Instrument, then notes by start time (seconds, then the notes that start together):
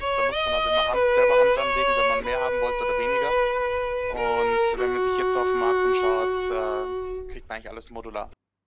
violin
0.00 C#5
0.31 D#5
0.93 B4
1.57 C#5
2.23 B4
4.16 A#4
4.77 F#4